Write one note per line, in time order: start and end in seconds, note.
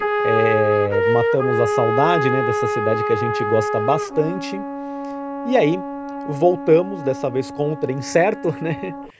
0.00 0.89 G#4
0.91 1.36 A#4
1.39 4.09 G#4
4.09 9.09 C#4